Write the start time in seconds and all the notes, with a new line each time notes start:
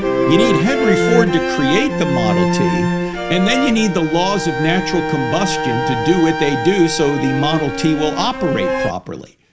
0.00 C3 E4 G4 C5
0.63 A3 F4 A4 F5
0.96 F3
1.26 C4 C5 G5
1.61 E4
1.88 F3 F4 A5
3.13 A#3 D5 F5
3.74 D#3 D#4 A#4 G5
7.05 D#4
7.66 C#4
8.29 C4 C5
8.65 G#5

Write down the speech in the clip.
You need Henry Ford to create the Model T, and then you need the laws of natural combustion to do what they do so the Model T will operate properly.